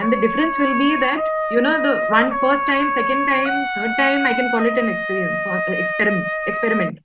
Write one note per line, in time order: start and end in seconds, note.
0.00 1.15 C#5
1.15 2.30 D#5
2.30 3.45 C#5
3.45 4.58 F#5
4.58 6.89 D#5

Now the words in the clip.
And the difference will be that, you know, the one first time, second time, third time, I can call it an experience or uh, experiment, experiment.